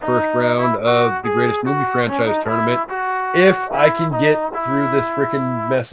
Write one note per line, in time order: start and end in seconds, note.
0.02 0.58 D#4
0.58 0.78 E4
0.86 1.24 F#4
1.24 1.65 G#4
1.65 2.06 F#4
2.07 2.25 C#4
2.25 2.46 D#4
2.47 2.88 E4
2.89 3.71 F#4
3.72 4.11 E4
4.11 4.52 D#4
4.54 5.77 E4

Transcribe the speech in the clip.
first round of the greatest movie franchise tournament. If I can get through this freaking mess